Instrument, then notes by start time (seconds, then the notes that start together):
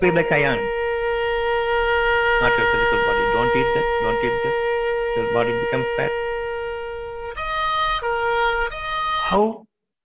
oboe
0.02 A#4
7.36 D#5
8.01 A#4
8.70 D#5